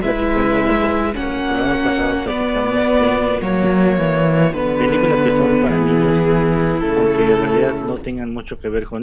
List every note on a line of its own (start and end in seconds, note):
0.00 1.13 G#3
0.00 1.13 E4
0.00 1.14 B4
0.00 1.14 E5
1.13 2.29 A#3
1.13 2.27 C#4
1.13 5.66 F#4
1.13 2.27 F#5
2.27 3.40 B3
2.27 3.41 B3
2.27 3.40 D5
3.41 3.98 F#3
3.41 4.55 A#3
3.41 4.53 C#5
3.98 4.53 E3
4.53 5.66 D3
4.53 6.82 B3
4.53 5.66 B4
5.66 6.81 E3
5.66 7.93 E4
5.66 6.79 G#4
6.79 7.95 C#3
6.79 7.95 A3
6.79 7.93 A4